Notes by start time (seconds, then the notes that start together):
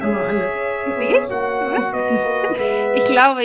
0.00 C#4 G#4 C#5 E5
0.96 B3
1.29 A#3 F#4 F#5
1.92 B3 B4 D#5
2.23 A#3
2.55 G#3 B3 E5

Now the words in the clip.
immer alles. ich? Ich glaube,